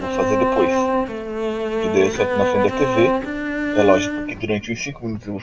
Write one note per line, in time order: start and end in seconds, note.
0.00 1.07 C4
1.07 2.14 A3
2.17 2.68 B3
2.68 3.22 C4
3.24 4.31 D4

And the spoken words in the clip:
vou fazer depois. E daí eu sento na frente da TV. É lógico que durante uns 5 minutos eu vou